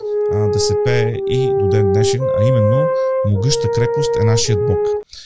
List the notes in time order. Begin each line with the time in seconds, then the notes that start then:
0.00 G#4
1.12 G4
2.19 C5
3.34 A#4
4.44 G#4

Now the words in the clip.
а, да се пее и до ден днешен, а именно Могъща крепост е нашият Бог.